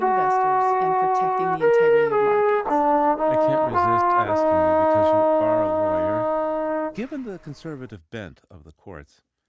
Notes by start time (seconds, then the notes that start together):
0.00 F#4
1.59 A#4
2.11 G#4
2.68 D4
3.17 D#4
3.73 F4
4.26 D#4